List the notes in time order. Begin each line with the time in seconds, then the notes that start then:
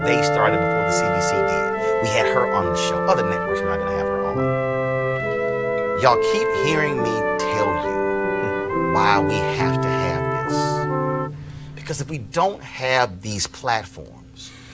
0.00 D3 A4 D5 F5
0.44 E3
0.87 F3
1.32 G3
1.72 A3 C5 E5
2.19 G3
2.58 F3 D5
3.45 G3 G4 B4
4.34 C3 C5 E5
5.20 G#3 E4 B4
6.05 A3 A4 C5
6.54 G3
6.95 F#3 D4 D5
7.38 C5
7.82 G3 G4 B4
8.22 F#3
8.68 E3 C4 C5
9.10 D3 D4 B4
9.57 C3 E4 A4
10.43 D3 D4 F#4
10.86 C4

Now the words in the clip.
They started before the CBC did. We had her on the show. Other networks were not going to have her on. Y'all keep hearing me tell you why we have to have this. Because if we don't have these platforms,